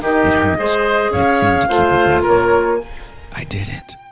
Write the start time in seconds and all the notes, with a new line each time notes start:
0.00 D#3 D#4 G4 D#5
0.56 G#3 G#4 C5
1.10 C#4 C#5 F5
1.68 A3 F4 C5
2.22 A#3 A#4 C#5